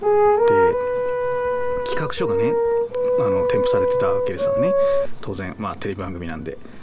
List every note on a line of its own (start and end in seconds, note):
0.01 0.37 G#4
0.37 0.70 A#4
0.70 2.15 B4
2.17 2.89 A#4
2.91 4.35 B4
4.36 5.05 C#5